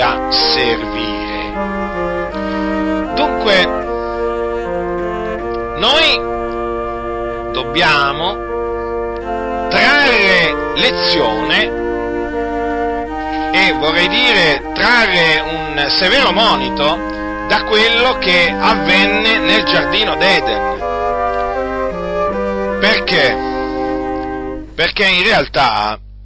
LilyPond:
<<
  \new Staff \with { instrumentName = "flute" } { \time 4/4 \tempo 4 = 78 c''2 d''4 dis''4 | f''8 dis''8 d''4 c''4 d''4~ | d''1 | f''4 d''4 c''4 ais'4 |
f''4 g''4 gis''4 g''4~ | g''4 ais''4 gis''2 | g''4 gis''4 g''4 f''4 | dis''8 d''4. c''2 | }
  \new Staff \with { instrumentName = "flute" } { \time 4/4 g'4 gis'2 ais'4 | f'1~ | f'1~ | f'4. ais'8 a'4 f'4 |
ais'1~ | ais'2 c''2 | b'4 c''4 ais'8 c''8 d''4 | c''8 d''8 b'4 g'2 | }
  \new Staff \with { instrumentName = "cello" } { \time 4/4 dis'2 f'4 dis'4 | c'4 ais4. a8 ais4~ | ais1 | c'4 ais8 f'4 dis'8 d'4~ |
d'4 dis'4 f'4 dis'4~ | dis'2.~ dis'8 c'8 | d'4 dis'8 f'8 g'4 gis'8 g'8~ | g'8 gis'8 g'8 f'8 dis'2 | }
  \new Staff \with { instrumentName = "bassoon" } { \time 4/4 c'8 ais8 gis4 g8 f8 g4 | a4 ais4 f4 ais,4~ | ais,2. ais4 | a4 ais8 d8 f4 ais,4 |
ais4 dis'4 d'4 dis'4~ | dis'4 g4 gis2 | g4 c'8 d'8 dis'4 b4 | c'8 f8 g4 c2 | }
>>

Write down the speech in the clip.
a servire. Dunque, noi dobbiamo trarre lezione e vorrei dire trarre un severo monito da quello che avvenne nel giardino d'Eden. Perché? Perché in realtà